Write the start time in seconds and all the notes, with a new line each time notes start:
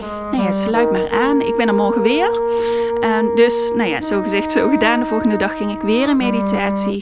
0.00 G#3
0.36 G3
0.71 D#3
1.09 A#3
3.99 D#4
6.20 G3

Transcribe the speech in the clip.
Nou ja, sluit maar aan. Ik ben er morgen weer. Ehm, dus, nou ja, zo gezegd, zo gedaan. De volgende dag ging ik weer in meditatie.